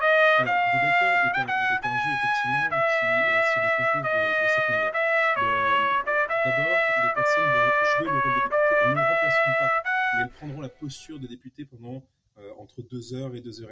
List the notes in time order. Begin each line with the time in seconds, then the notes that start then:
0.00 D#5
0.45 F5
1.33 G5
1.47 F#5
1.82 G#5
2.70 E5
4.03 D#5
4.93 E5
5.35 C#5
6.06 D5
6.28 E5
7.15 D5
8.05 C#5
8.51 D5
8.95 E5
9.84 F#5